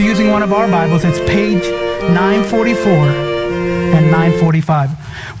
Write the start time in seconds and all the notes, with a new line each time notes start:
0.00 C4 G4 C5 D#5
0.49 G3 A#4
0.97 A3 F4 C5
1.48 A#3 A#4 D5
1.98 G3 G4 D#5
2.48 A3 F4 C5
2.99 A#3 D5
3.24 A#4
3.48 F3 C5
4.01 A4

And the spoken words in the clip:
using one of our Bibles, it's page 944 and 945.